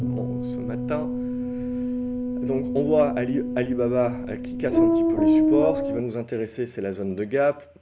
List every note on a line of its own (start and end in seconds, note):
0.00 4.72 B3
4.73 5.15 E4
5.17 5.57 D#4
5.57 6.00 C#4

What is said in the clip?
ce matin. Donc on voit Alibaba euh, qui casse un petit peu les supports. Ce qui va nous intéresser, c'est la zone de gap.